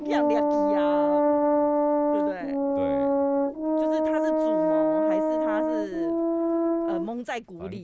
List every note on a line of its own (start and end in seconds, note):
0.00 2.35 D4
2.40 3.53 C#4
3.53 5.88 D#4
5.91 7.08 E4